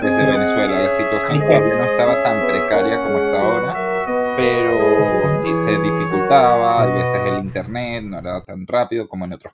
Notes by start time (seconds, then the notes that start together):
0.00 C4 G#4 D#5 G#5
0.35 F#5
0.67 C#4 C#5 E5
1.37 G#3 C5 D#5
2.05 C#4 C#5 E5
2.40 B3
2.71 A#3 C#4 F#5
3.06 G#3
3.39 F#3 F#4 B4
3.74 A#4 E5
4.06 B3 B4 D#5
4.40 A#3
4.75 G#3 G#4
5.10 F#3
5.43 E3 C#5
6.09 F#3 F#4 A#4
6.76 B2 B4 D#5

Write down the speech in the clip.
Desde Venezuela. La situación todavía no estaba tan precaria como está ahora pero si se dificultaba, a veces el internet no era tan rápido como en otros